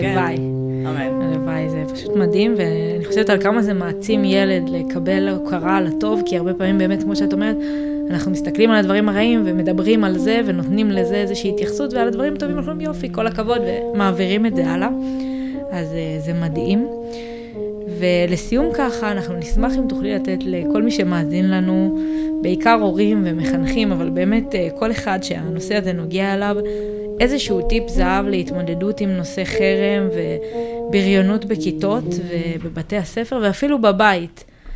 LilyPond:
\new Staff \with { instrumentName = "tuba" } { \time 4/4 \tempo 4 = 59 c4 c'4 gis4 g4 | c'4 d'8 dis'8 f'8 dis'8 d'4~ | d'4 dis'4 c'8. ais8 gis8 g16~ | g16 f4 ais4 c'4 cis'8.~ |
cis'16 ais4 gis4 ais4 c'8.~ | c'16 d'4 dis'4.~ dis'16 c'4 | cis'4 fis4 gis4 ais8 c'8 | cis'4 a4 ais4 dis8 f8 | }